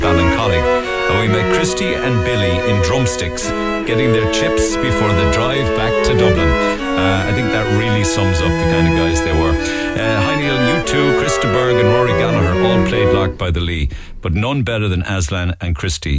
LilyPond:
<<
  \new Staff \with { instrumentName = "violin" } { \time 4/4 \tempo 4 = 144 cis''4 dis''8 e''8 fis''4 e''4 | dis''1~ | dis''16 e''4 cis''2 e''8.~ | e''4~ e''16 cis''4. d''8 e''8.~ |
e''16 fis''2. gis''8.~ | gis''1 | a''4 g''4 fis''4 e''4 | d''4 cis''8 d''16 e''16 cis''4 b'4 | }
  \new Staff \with { instrumentName = "violin" } { \time 4/4 gis'8 ais'8 b'4 cis''4 ais'4 | b'1~ | b'4~ b'16 a'2 b'8.~ | b'4~ b'16 a'2 b'8.~ |
b'16 cis''4 b'2~ b'8.~ | b'1 | cis''4 d''4 cis''2 | b'4. ais'16 gis'16 ais'4 fis'4 | }
  \new Staff \with { instrumentName = "viola" } { \time 4/4 e'4 fis'2.~ | fis'1~ | fis'16 e'2.~ e'8.~ | e'2~ e'16 fis'4 e'8 dis'16~ |
dis'16 cis'4 dis'8 e'8 fis'8 dis'8 e'8.~ | e'1~ | e'4 d'8 e'8 fis'4 g'8 fis'8~ | fis'4 g'8 cis'8 fis'8 e'8 dis'4 | }
  \new Staff \with { instrumentName = "cello" } { \time 4/4 cis'4 b4 ais4 fis4 | b1~ | b16 gis4 a2 gis8.~ | gis4~ gis16 a4 gis8 fis8 gis8.~ |
gis16 ais4 b8 cis'8 dis'8 b8 e'8.~ | e'16 e4.~ e16 e'4 d'4 | cis'4 b4 a4 ais4 | b4 e4 fis4 b,4 | }
>>